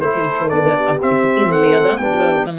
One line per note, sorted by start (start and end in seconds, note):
0.00 0.50 A3
0.00 0.49 E4
0.00 0.76 A4
0.00 0.49 C5
0.49 1.00 B3
0.49 0.98 D4
0.49 0.98 D5
0.76 1.49 G4
1.01 2.00 C4
1.01 1.47 C4
1.01 1.51 E5
1.47 1.97 A3
1.47 1.99 A4
1.47 1.96 F#5
1.96 2.47 B3
1.96 2.47 D4
1.96 2.47 G4
1.96 2.46 G5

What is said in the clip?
var tillfrågade att liksom inleda. Det var bland